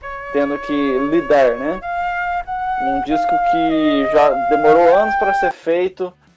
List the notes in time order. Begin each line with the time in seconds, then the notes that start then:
0.01 C#5
1.81 F5
2.45 F#5
3.08 F5
3.69 D#5
4.30 F5
4.91 G5